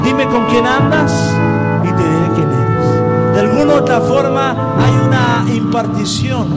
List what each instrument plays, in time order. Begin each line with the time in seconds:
0.00 tuba C#4, trombone E4, horn A4, trumpet C#5
0.42 tuba D4
0.88 tuba E4, horn G#4, trumpet B4
1.34 tuba E3, trombone D4
1.79 tuba F#3, trombone C#4, horn F#4, trumpet A4
2.27 tuba E3
2.70 tuba D#3, trombone B3
3.62 tuba E3, horn E4, trumpet G#4
4.52 tuba A2, trombone C4, trumpet A4